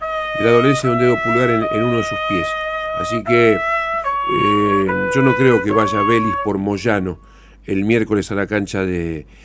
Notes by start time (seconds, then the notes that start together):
0.00 D#5
0.83 E5
1.61 D#5
3.25 E5
4.04 C#5
4.87 B4
5.69 C#5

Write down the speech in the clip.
de la dolencia de un dedo pulgar en, en uno de sus pies. Así que eh, yo no creo que vaya Vélez por Moyano el miércoles a la cancha de,